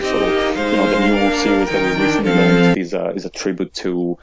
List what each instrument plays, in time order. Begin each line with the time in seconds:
0.00 cello C4, viola D#4, violin G4 D#5
0.27 cello A#3
0.54 cello G#3, violin C5 F5
1.11 cello A#3, viola D4, violin A#4
1.65 cello D#3, viola D#4, violin G5
1.96 viola D4
2.22 cello F3, viola C4, violin A4 F5